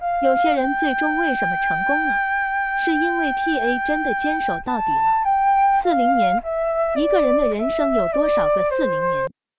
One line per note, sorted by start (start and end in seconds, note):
0.00 0.56 F5
0.56 4.64 G5
4.66 5.24 A5
5.24 5.82 G5
5.83 6.41 F5
6.43 6.95 E5
6.95 7.53 D5
7.58 8.12 E5
8.12 8.70 D5
8.70 9.27 C5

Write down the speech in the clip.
有些人最终为什么成功了？是因为 T A 真的坚守到底了。四零年，一个人的人生有多少个四零年？